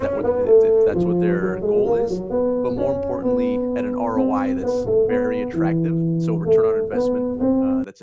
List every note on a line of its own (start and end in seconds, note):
0.00 0.21 C#4
0.23 0.46 B3
0.46 0.92 A3
0.94 1.40 F3
1.40 1.61 F#3
1.61 1.84 G#3
1.86 2.09 A#3
2.09 2.30 F#3
2.30 2.76 B3
2.77 3.22 C#4
3.22 4.14 B3
4.14 4.60 C4
4.62 4.85 B3
4.86 5.08 A3
5.08 5.53 B3
5.53 6.45 E3
6.45 6.91 A3
6.92 7.38 B3
7.40 7.84 C4